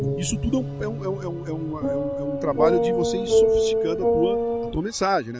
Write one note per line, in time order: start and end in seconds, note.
0.00 1.81 C#3
1.81 2.54 C#4
2.57 3.27 A#3
3.27 4.00 A3
4.01 4.74 A#3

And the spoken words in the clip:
isso tudo é um, é um, é um, é um, é um, é um trabalho de você ir sofisticando a tua, a tua mensagem, né?